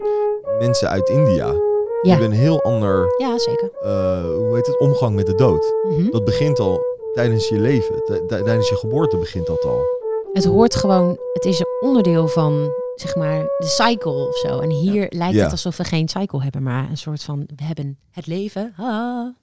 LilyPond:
\new Staff \with { instrumentName = "horn" } { \time 4/4 \tempo 4 = 129 gis'4 cis''4 c''4 gis'4 | ais'8 c''8 cis''4 b'4 ais'4 | cis''4 b'2 a'4~ | a'4 b'2 a'4~ |
a'2 b'4 a'4 | b'4. a'8 g'4 c''4 | b'1 | cis''2 b'2 | }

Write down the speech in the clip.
mensen uit India. Die Ja. hebben een heel ander, ja, zeker. eh, hoe heet het, omgang met de dood. Mhm. Dat begint al tijdens je leven. Tij- tij- Tijdens je geboorte begint dat al. Het hoort gewoon, het is een onderdeel van, zeg maar, de cycle of zo. En hier lijkt Ja. het alsof we geen cycle hebben, maar een soort van, we hebben het leven ah,